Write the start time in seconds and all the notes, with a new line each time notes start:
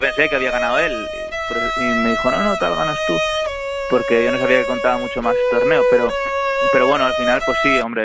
0.01 D#5
1.31 E5
2.60 D#5
3.46 C#5
5.23 B4
6.08 C#5
6.94 D#5
7.40 E5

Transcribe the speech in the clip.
pensé que había ganado él y, me dijo, no, no, tal, ganas tú, porque yo no sabía que contaba mucho más torneo, pero, pero bueno, al final, pues sí, hombre,